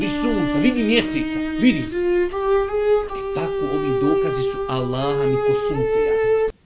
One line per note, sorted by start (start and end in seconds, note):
0.00 0.76 D4
0.76 1.91 D#4
1.92 2.30 F4
2.31 2.68 G4
2.68 3.06 G#4
3.09 4.99 G4
4.99 5.74 G#4
5.74 6.50 A4